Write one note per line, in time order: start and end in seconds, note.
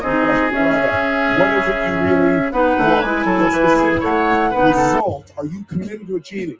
0.00 0.51 C4
0.00 0.51 D#4
0.00 2.52 G#4
0.00 0.50 D#5
0.51 2.51 C#4
0.51 1.51 C#4
0.51 2.51 E5
1.52 2.02 C#3
2.04 2.51 C#4
2.51 2.76 B3
2.51 3.02 D#4
2.51 3.25 B4
2.51 2.99 F#5
2.77 3.02 A3
2.99 3.24 G#3
2.99 3.99 G#5
3.05 4.53 E4
3.24 3.49 F#3
3.24 3.50 A4
3.51 4.01 E3
3.51 3.77 B4
3.77 4.00 G#4
4.00 4.52 A3
4.00 4.50 C#5
4.00 5.01 F#5
4.50 5.01 B3
4.50 5.01 D#4
4.50 4.75 B4
4.76 5.01 A4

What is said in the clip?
Three questions. What are they? What is it you really want? What specific result are you committed to achieving?